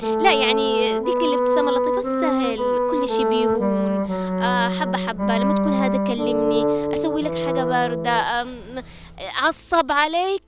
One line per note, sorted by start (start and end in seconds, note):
0.00 1.02 A3
1.02 2.02 B3
2.02 2.53 C4
2.56 3.07 B3
3.07 3.58 A3
3.58 4.07 G3
4.07 5.10 F#3
5.17 6.16 G3
6.16 7.19 D3
7.20 8.23 E3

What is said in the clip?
لا يعني ديك الابتسامة اللطيفة السهل كل شيء بيهون. آه حبة حبة. لما تكون هذا كلمني أسوي لك حاجة باردة. عصب عليك.